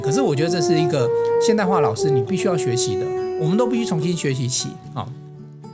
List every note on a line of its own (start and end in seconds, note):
0.00 0.32 G4
0.33 0.96 F4
0.96 1.61 A#4
1.63 1.95 A4
1.97 2.25 G4
2.25 4.19 F#4